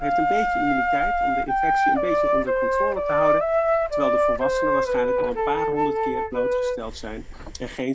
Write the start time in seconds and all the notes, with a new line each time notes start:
0.00 F5
1.47 G5
1.96 D5
2.46 C5
2.95 D5
3.40 E5
3.90 D5
4.39 C5
4.85 B4
5.34 A4
6.31 B4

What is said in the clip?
heeft een beetje immuniteit om de infectie een beetje onder controle te houden terwijl de volwassenen waarschijnlijk al een paar honderd keer blootgesteld zijn en geen